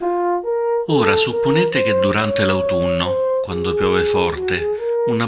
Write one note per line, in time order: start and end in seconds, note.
0.00 0.43 F4
0.43 0.87 A#4
0.88 1.29 A4
1.29 1.72 A#4
1.72 2.15 C5
2.18 3.03 C#5
3.03 3.47 C5
3.48 4.34 G#4
4.34 4.56 F#4
4.56 4.77 G#4
4.77 5.21 A#4